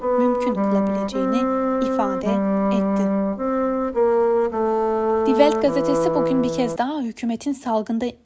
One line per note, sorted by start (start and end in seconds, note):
0.00 0.54 B3
0.54 1.11 G3
1.11 2.24 C4
2.24 3.36 G3
3.36 3.93 C4
3.94 4.50 A#3
4.51 5.64 A3
5.64 6.76 E3